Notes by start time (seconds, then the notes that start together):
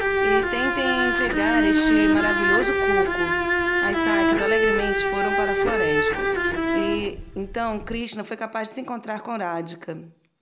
0.00 G4
0.43 F4
1.32 D#4
2.17 F4
2.62 G4
3.06 F4
3.93 E4
4.38 A4
4.79 G4
5.69 A4
6.14 G4
6.36 F4
6.55 E4